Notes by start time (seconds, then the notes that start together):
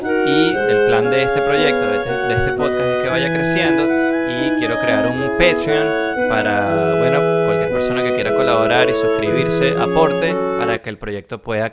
0.00 D#4 F#4 A#4 F#5
0.53 G#3 G#4 C5
1.01 C#4 C#5 F5
1.56 B3
2.05 A#3 F#4 F#5
2.56 B3 B4 D#5
3.08 E3 E4 G#5
3.63 E4
3.87 F#5
4.11 G#5
4.37 D#4
4.60 C#4 D#4 D#5
4.86 C4
5.14 C#4 E4 G#4
5.40 B3
5.64 A3 C#5 F#5
6.15 B3 D#4 B4
6.65 E3 G#4 E5
7.69 B3 F#4 D#5
8.22 G#3 E4 E5
8.72 A3 C#5
8.99 A4
9.23 E3 G#4 B4
9.74 F3 C#4 C#5
10.26 F#3 F#4 A4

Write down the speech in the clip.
Y el plan de este proyecto, de este, de este podcast, es que vaya creciendo y quiero crear un Patreon para, bueno, cualquier persona que quiera colaborar y suscribirse, aporte para que el proyecto pueda